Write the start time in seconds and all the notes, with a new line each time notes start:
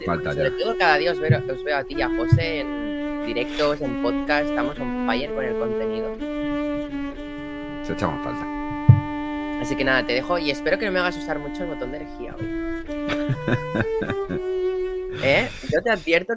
0.01 F#4
1.93 E4
2.40 D4
3.81 C#4
4.27 D4
4.76 B3
5.25 A3
6.19 D4
6.90 C#4
7.16 D4
12.37 E4
12.87 D4
13.33 B4
13.81 A4
14.06 G4
14.29 F#4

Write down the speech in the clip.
sobre todo cada día os veo, os veo a ti y a José en directos, en podcast, estamos on fire con el contenido. Se echamos falta. Así que nada, te dejo y espero que no me hagas usar mucho el botón de herejía hoy. ¿Eh? Yo te advierto